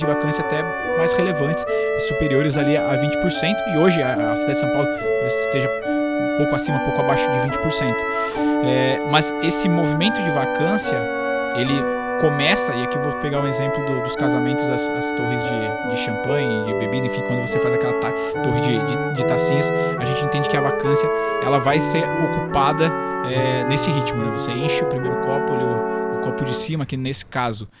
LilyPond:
<<
  \new Staff \with { instrumentName = "trumpet" } { \time 4/4 \tempo 4 = 72 d''2 e''4 fis''4 | g''4 fis''4 e''4 fis''4 | g''4 e''4 fis''2 | g''4 fis''4 d''2 |
e''4 fis''2. | e''2 fis''4 e''4 | d''4 cis''4 b'4 a'4 | gis'2 fis'2 | }
  \new Staff \with { instrumentName = "horn" } { \time 4/4 a'4 b'8 d''4 cis''8 d''4 | e''4 d''4 cis''4 d''4 | b'4 a'2. | b'4 cis''4 b'2 |
a'2. b'4~ | b'4 a'2 gis'4 | a'4. gis'8 fis'2~ | fis'4 f'4 cis'2 | }
  \new Staff \with { instrumentName = "trombone" } { \time 4/4 fis'2 a'2~ | a'1 | d'4 e'4 d'2~ | d'4 cis'4 fis'2 |
e'4 d'2.~ | d'4 cis'4 d'8 cis'8 b4 | fis'4 e'4 d'4 cis'4 | d'4 cis'8 b8 a2 | }
  \new Staff \with { instrumentName = "tuba" } { \time 4/4 d'8 cis'8 b4 a4 d'4 | cis'4 d'4 a4 d'4 | b4 cis'4 d'2 | b4 ais4 b2 |
cis'4 d'4. cis'8 b8 a8 | g4 a4 d4 e4 | fis8 gis8 a4 d8 e8 fis4 | b,4 cis4 fis2 | }
>>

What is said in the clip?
de vacância até mais relevantes, superiores ali a 20%. E hoje a, a cidade de São Paulo talvez esteja um pouco acima, um pouco abaixo de 20%. É, mas esse movimento de vacância, ele começa, e aqui eu vou pegar um exemplo do, dos casamentos, as, as, torres de, de champanhe, de bebida, enfim, quando você faz aquela ta, torre de, de, de, tacinhas, a gente entende que a vacância ela vai ser ocupada é, nesse ritmo, né? Você enche o primeiro copo, ali, o, o, copo de cima, que nesse caso,